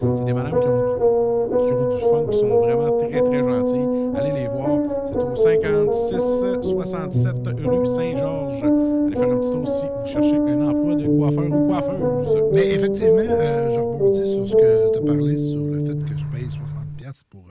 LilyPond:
\new Staff \with { instrumentName = "tuba" } { \time 4/4 \tempo 4 = 120 b,4 b4 ais4 b4 | ais8 gis8 ais4~ ais16 b4.~ b16~ | b16 cis'4 d'8 cis'8 b8 a8 gis8 ais16~ | ais16 b4 fis4 b,4 b8.~ |
b16 cis'4 d'4 b4 cis'8.~ | cis'16 d'4.~ d'16 d4 d'8 cis'8 | b8 a8 g4 a8 ais4. | g4 a4 d2 | }